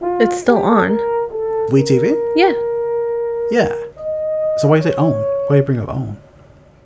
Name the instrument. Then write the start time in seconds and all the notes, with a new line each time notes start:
horn
0.01 F4
0.46 G4
0.68 A4
0.85 A#4
1.31 A4
1.76 A#4
3.96 D#5
4.78 C#5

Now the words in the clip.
It's still on. We TV. Yeah. Yeah. So why do you say own? Why do you bring up own?